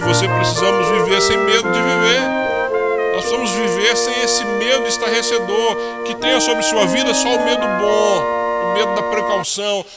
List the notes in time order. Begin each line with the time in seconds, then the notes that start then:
0.00 A#2 D4 F4 A#4
0.25 D#4 C5
0.54 A#3 F4 A#4 D5
0.83 A3
1.08 G3 G4 E5
1.61 F3 C4 A4 F5
2.12 C4 D#4 C5 G5
2.45 A#3
2.68 A3 F4 F5
2.97 D#5
3.23 A#3 A#4 D5
6.20 D#4 G5
6.73 C4 C5 G#5
7.01 D5
7.27 B3 D4 D#5
7.60 F4
7.81 A#3 D5 A#5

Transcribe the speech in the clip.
você precisamos viver sem medo de viver. Nós precisamos viver sem esse medo estarrecedor, que tenha sobre sua vida só o medo bom, o medo da precaução,